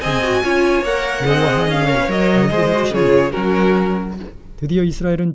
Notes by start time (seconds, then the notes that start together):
0.00 C4 G#4 D#5 G#5
0.23 F#4
0.43 C#4 F4 C#5
0.82 A#3 A#4 F#5
1.26 C4 G#4 D#5
1.67 C#4 F5
1.86 A#4 C#5
1.99 B4
2.07 F#3 A#4 D#5
2.49 G#3 G#4 C5
2.72 F#4
2.90 C#3 F4 G#4 C#5
3.31 F#3 C#4 F#4 A#4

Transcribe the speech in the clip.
통해서 여호와 하나님을 알게 해 주십니다. 드디어 이스라엘은